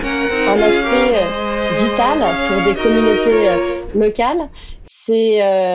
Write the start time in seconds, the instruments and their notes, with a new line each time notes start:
0.00 cello A#3, viola C#4, violin A#4 F#5
0.29 cello C4, viola D#4
0.56 cello C#4, viola F4, violin G#4 F5
0.82 viola G4, violin A#4
1.10 cello G#3, viola G#4, violin C5 D#5
2.21 cello C#4, violin C#5 F5
2.74 cello D#4, viola F#4, violin A#4 D#5
3.30 cello A#3, viola F4, violin C#5